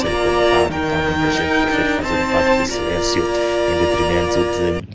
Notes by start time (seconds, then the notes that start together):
0.00 F4 D5 A#5
0.06 A#3
0.69 D#3 D#4 A#4 G5
1.34 D#4
1.70 D4
2.02 C4 C5 A5
2.68 A#3 F4 D5 A#5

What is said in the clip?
ser conotado, então muita gente prefere fazer um pacto de silêncio em detrimento de